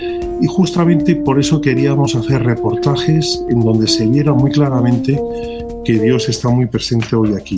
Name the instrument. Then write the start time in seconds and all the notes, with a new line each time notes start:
tuba
0.00 F4
0.82 D4
1.69 E4
2.54 F4
3.85 E4
4.25 D4
4.67 C4
5.12 A#3
5.96 A3